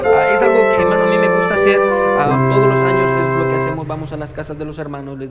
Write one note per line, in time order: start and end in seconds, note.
0.00 0.39 A3
0.00 1.52 A4
0.00 1.50 C5
0.00 0.40 F5
0.39 0.76 G3
0.39 0.77 E5
0.77 1.52 F3
0.77 2.27 D5
1.52 2.25 G3
1.52 1.88 G4
1.52 2.27 B4
1.88 2.26 F4
2.25 3.75 C3
2.25 3.78 E4
2.25 3.78 G4
2.25 3.78 C5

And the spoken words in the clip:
es algo que, hermano, a mí me gusta hacer. Todos los años, es lo que hacemos, vamos a las casas de los hermanos, les